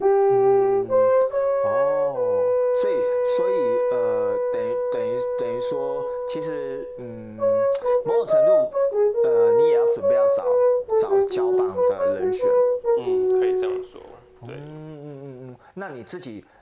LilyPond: \new Staff \with { instrumentName = "horn" } { \time 4/4 \tempo 4 = 138 g'2 c''4 cis''4~ | cis''4 b'2.~ | b'1~ | b'1~ |
b'4 cis''4 b'8 ais'8 dis''4 | cis''8 gis'8 ais'2 cis''4 | b'4 a'8 g'8 fis'4 b'8 cis''8 | fis'8 b'4 ais'8 fis'2 | }